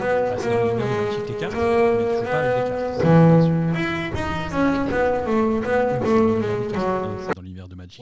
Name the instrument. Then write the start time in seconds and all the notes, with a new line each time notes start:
double bass
0.00 B3
0.42 A#3
0.78 G#3
1.54 A#3
2.25 B3
3.03 E3
3.74 E4
4.15 D#4
4.51 C#4
4.91 B3
5.26 A3
5.64 B3
6.04 A3
6.40 G#3
6.74 F#3